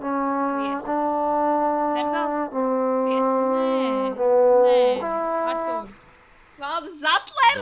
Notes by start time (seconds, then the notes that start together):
0.00 C#4
0.86 D4
2.51 C4
4.15 B3
5.01 E4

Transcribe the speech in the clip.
Kviesis. Zemgals? Kviesis. Nē, nē, Artur. Valdes Zatlers!